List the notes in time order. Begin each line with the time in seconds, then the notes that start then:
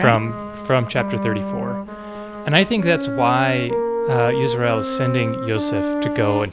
0.00 G#3
0.93 G3
1.85 G#3
2.76 C#4
3.68 A#3
4.59 C4
5.53 D4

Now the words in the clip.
from from chapter 34. And I think that's why uh, Israel is sending Yosef to go and